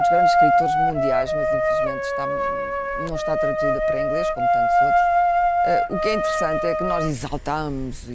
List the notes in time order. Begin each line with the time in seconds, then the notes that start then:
0.00 F5
0.60 F#5
0.94 E5
1.25 D#5
1.86 C#5
3.11 D#5
4.34 F5
5.88 D#5